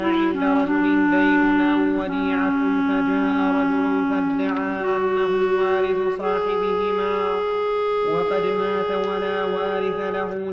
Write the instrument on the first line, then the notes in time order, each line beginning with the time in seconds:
clarinet
0.00 E4
0.33 C#4
0.66 D4
2.05 C#4
4.80 F#4
6.19 G#4